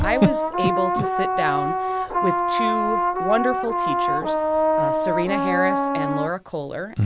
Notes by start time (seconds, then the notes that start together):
0.00 D#4
0.52 F4
1.02 F#4
2.13 F4
3.15 F#4
3.68 F4
4.23 D#4
5.26 C#4